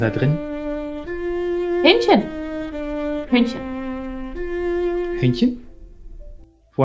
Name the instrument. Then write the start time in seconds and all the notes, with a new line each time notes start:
viola
0.00 D4
1.06 F4
2.17 D#4
2.72 D4
3.27 C4
4.35 F4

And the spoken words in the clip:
da drin? Hähnchen. Hühnchen. Hühnchen? Wo